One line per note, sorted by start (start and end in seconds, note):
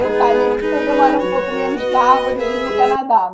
0.00 1.19 G#3
0.00 0.59 B3
0.00 0.58 D#4
0.00 0.60 G#4
0.60 1.17 D#4
0.60 0.90 G#4
0.60 1.19 B4
0.90 1.49 B4
1.17 1.78 F#3
1.17 2.36 F#4
1.17 1.76 C#5
1.49 1.75 A#4
1.75 2.37 B3
1.75 2.94 B4
1.75 2.36 D#5
2.37 2.67 A#3
2.37 2.96 G#4
2.37 2.96 E5
2.68 2.96 G#3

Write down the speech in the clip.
eucalipto demora um pouco menos que a árvore no Canadá,